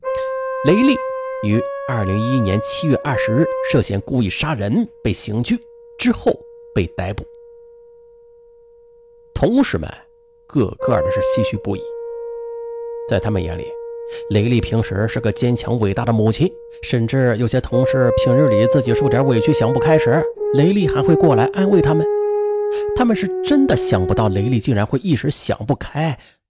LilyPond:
\new Staff \with { instrumentName = "horn" } { \time 4/4 \tempo 4 = 78 c''2 cis''2 | c''4 ais'2.~ | ais'1~ | ais'2 c''4 ais'4~ |
ais'1~ | ais'2. c''4~ | c''8 gis'8 ais'4. gis'8 g'4 | gis'2 fis'2 | }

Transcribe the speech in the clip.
雷利于二零一一年七月二十日涉嫌故意杀人被刑拘之后被逮捕。同事们个个的是唏嘘不已，在他们眼里。雷丽平时是个坚强伟大的母亲，甚至有些同事平日里自己受点委屈想不开时，雷丽还会过来安慰他们。他们是真的想不到雷丽竟然会一时想不开，